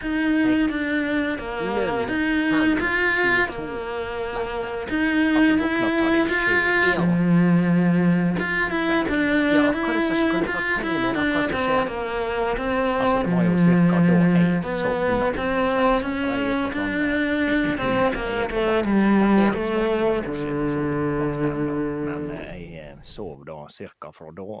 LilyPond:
\new Staff \with { instrumentName = "cello" } { \time 4/4 \tempo 4 = 86 dis'4 d'4 ais4 dis'4 | f'4 ais2 dis'4 | e'4 f'4 f2 | f'8 e'8 d'4 e'4 f'8 e'8 |
d'8 c'8 ais4 c'4 f4~ | f4 b4 c'4 cis'4 | d'4. c'8 ais8 a8 g4 | a4 d2. | }